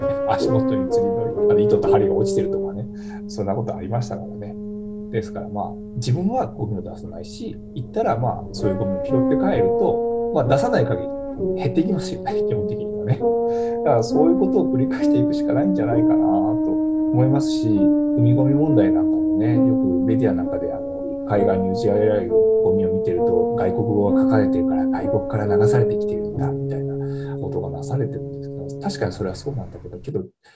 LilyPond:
\new Staff \with { instrumentName = "tuba" } { \time 4/4 \tempo 4 = 66 cis'8 c'8 ais8 gis8 g4 gis4~ | gis1~ | gis4. cis'8 c'8 ais4 cis'8~ | cis'8 fis4 gis4 ais4 c'8~ |
c'8 d'4 dis'2 d'8~ | d'8 dis'4 c'4 cis'4 ais8~ | ais8 a4 ais4 c'4 cis'8 | gis4 cis2. | }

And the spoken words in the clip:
足元に釣りのあの糸と針が落ちてるとかね、そんなことありましたからね。ですから、まあ、自分はゴミを出さないし、行ったら、まあ、そういうゴミを拾って帰ると、まあ、出さない限り減っていきますよね、 基本的にはね。だから、そういうことを繰り返していくしかないんじゃないかなと思いますし、海ゴミ問題なんかもね、よくメディアなんかであの海岸に打ち上げられるゴミを見てると、外国語が書かれてるから外国から流されてきてるんだみたいなことがなされてるんですけど、確かにそれはそうなんだけど、けど